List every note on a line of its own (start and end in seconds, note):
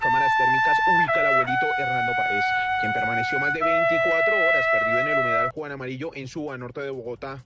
0.00 1.07 A5
1.07 1.43 E5
1.46 3.60 F#5
3.60 5.51 E5